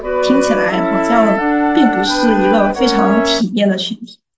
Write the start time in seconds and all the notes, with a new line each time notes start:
0.00 B3 F#4 B4 D5
0.68 C#4 E4 A4 E5
1.37 D4 F#5
2.05 B3 B4 G5
2.73 A#3 C#4 C#5 F#5
3.07 E5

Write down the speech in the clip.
听起来好像。并不是一个非常体面的群体，